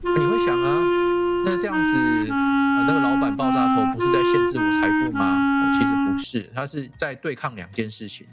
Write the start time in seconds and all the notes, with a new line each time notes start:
0.03 F4
1.69 D#4
2.26 C#4
3.37 C4
3.97 F4
4.53 D#4
5.10 C#4